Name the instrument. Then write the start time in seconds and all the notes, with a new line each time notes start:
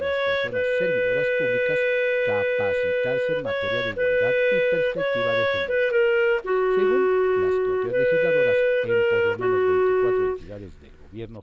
clarinet
0.00 C#5
0.52 B4
3.44 C#5
3.96 B4
4.96 C#5
5.68 B4
5.91 A#4
6.44 F#4
7.90 B4
8.86 A#4
9.38 F#4